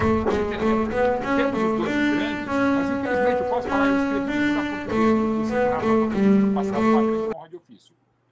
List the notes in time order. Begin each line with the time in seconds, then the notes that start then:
0.00 A3
0.29 G#3
0.60 A3
0.91 B3
1.23 C#4
1.53 A3
1.85 D4
2.46 C#4
3.04 B3
3.68 C#4
4.27 D4
4.90 A3
5.49 B3
5.81 A3
6.13 G3
6.74 A3